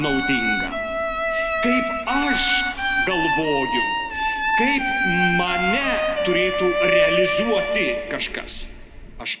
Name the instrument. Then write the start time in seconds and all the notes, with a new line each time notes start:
violin
0.00 F#5
0.71 E5
2.05 F#5
2.77 G5
3.09 A5
3.43 A#5
4.10 A5
4.78 G5
5.46 F5
5.82 D#5
6.15 D5